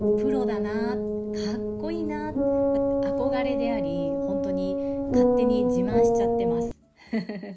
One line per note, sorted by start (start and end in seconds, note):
0.00 2.35 G#3
2.35 5.11 C#4
5.12 5.91 B3
5.91 6.70 A#3